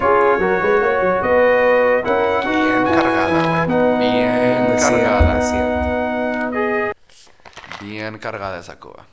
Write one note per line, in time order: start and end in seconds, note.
0.00 0.38 C#4
0.00 0.39 F4
0.00 0.40 G#4
0.00 1.22 C#5
0.38 0.58 F#3
0.38 2.03 F#4
0.38 0.60 A#4
0.61 0.81 G#3
0.61 0.81 B4
0.81 1.00 A#3
0.81 1.23 C#5
1.00 1.21 F#3
1.22 2.03 B3
1.22 2.04 B4
1.22 2.03 D#5
2.03 2.45 C#4
2.03 2.44 E4
2.03 2.45 A#4
2.03 2.85 F#5
2.45 2.86 D#4
2.45 3.26 F#4
2.45 6.92 B4
2.85 3.27 E4
2.85 3.66 G#5
3.27 3.66 E3
3.27 3.67 E4
3.66 6.92 B3
3.66 6.54 D#4
3.66 6.51 F#5
6.51 6.92 G#4
6.51 6.92 D#5